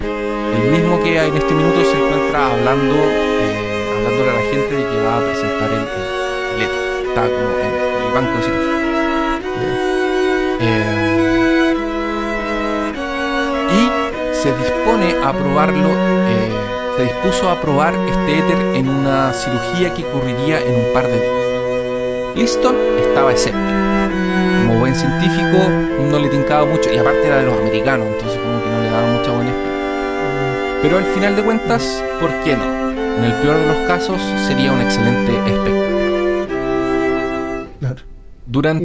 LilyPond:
<<
  \new Staff \with { instrumentName = "violin" } { \time 4/4 \tempo 4 = 51 c''4 cis''4 dis''2 | e''4 fis''4 dis''4 e''4 | fis''4 gis''8 fis''8 e''4 fis''8 e''8 | dis''4 cis''4 dis''4 cis''4 |
fis''4 dis''2 b'4 | e''8 fis''8 g''4 c''2 | d''4 f''2 e''4 | fis''4 g''4 d''4 e''4 | }
  \new Staff \with { instrumentName = "violin" } { \time 4/4 gis'4 g'4 gis'4 c''4 | cis''2 b'4. ais'8 | b'2. cis''4 | b'4 ais'4 b'4 ais'4 |
cis''4 b'2 fis'4 | b'2 a'2 | g'1 | a'4 b'2 g'4 | }
  \new Staff \with { instrumentName = "viola" } { \time 4/4 dis'4 cis'4 c'8 dis'8 gis'4~ | gis'4 fis'2 e'4 | fis'4 e'4. dis'8 cis'4 | dis'8 e'8 fis'2.~ |
fis'2. dis'4 | e'1 | d'2. c'4~ | c'4 d'4 g'8 f'8 e'4 | }
  \new Staff \with { instrumentName = "cello" } { \time 4/4 gis4 ais4 c'4 gis4 | cis'4 ais4 b4 cis'4 | dis'4 e'4 gis4 ais4 | b4 fis4 b4 fis4 |
ais,4 b,2 a4 | g8 fis8 e4 a2 | ais4 b2 c'4 | a4 g2 c4 | }
>>